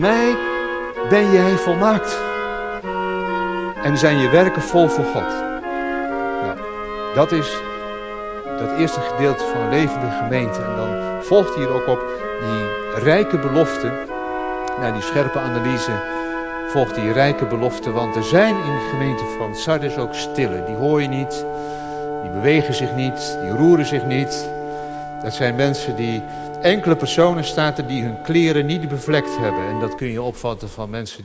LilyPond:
<<
  \new Staff \with { instrumentName = "flute" } { \time 4/4 \tempo 4 = 64 cis''4 fis''4 f''4 ais''4 | gis''4 fis''4 f''4 dis''4~ | dis''4 f''4 fis''8 f''8 dis''8 e''8 | dis''2 e''4 fis''4 |
gis''2 e''4 a''4~ | a''4 fis''2.~ | fis''1~ | fis''2. a''4 | }
  \new Staff \with { instrumentName = "oboe" } { \time 4/4 gis'4 cis''4 b'4 ais'4 | c''4 ais'4 gis'8 ais'8 c''4~ | c''4 cis''2 ais'4 | b'4 c''4 cis''4 b'4~ |
b'2. cis''4~ | cis''4 a'2.~ | a'1~ | a'1 | }
  \new Staff \with { instrumentName = "clarinet" } { \time 4/4 f'4 fis'4 gis'4 fis'8 f'8 | dis'4 cis'8 dis'8 f'8 g'8 gis'4~ | gis'2 cis'4 fis'4~ | fis'4 gis'2 fis'4 |
e'1~ | e'4 d'2.~ | d'1~ | d'2. fis'4 | }
  \new Staff \with { instrumentName = "bassoon" } { \time 4/4 b4 ais4 gis4 fis4 | gis4 ais8 c'8 cis'4 gis4~ | gis4 cis'8 b8 ais8 gis8 fis4 | b4 gis4 cis'4 dis'4 |
e'2 gis4 a4~ | a4 d2.~ | d1~ | d2. d'4 | }
>>